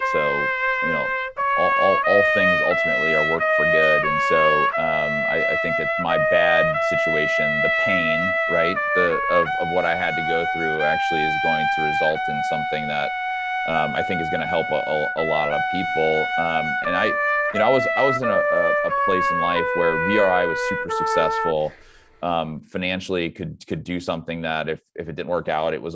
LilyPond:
\new Staff \with { instrumentName = "trumpet" } { \time 4/4 \tempo 4 = 89 c''2 cis''4 dis''4 | e''4 dis''4 cis''4 e''4~ | e''4 dis''4 e''2~ | e''4 d''8 cis''8 fis''2 |
g''2 fis''2~ | fis''2~ fis''8 e''8 fis''4~ | fis''4 d''4 e''4 d''4 | cis''4 b'2 a'4 | }